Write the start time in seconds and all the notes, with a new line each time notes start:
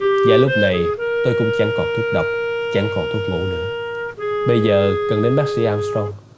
0.00 G4
0.47 C5
0.72 G#4
0.97 A#4
4.17 G#4